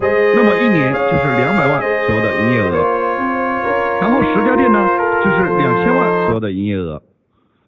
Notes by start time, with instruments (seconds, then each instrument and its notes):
0.00 tuba G#3, trombone G#4, horn C5, trumpet D#5
0.91 tuba C#4, horn C#5, trumpet F5
1.80 tuba G#3, horn C5, trumpet D#5
2.27 trombone G4
2.72 tuba A#3, trombone F4, trumpet C#5
3.17 tuba C4
3.63 tuba C#4, horn A#4
4.08 tuba D#4
4.54 tuba F4, trumpet C5
4.98 horn A4, trumpet A#4
5.21 horn G4
5.43 tuba F3, horn A4, trumpet C5
5.90 trombone D#4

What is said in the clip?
那么一年就是两百万左右的营业额。然后十家店呢，就是两千万左右的营业额。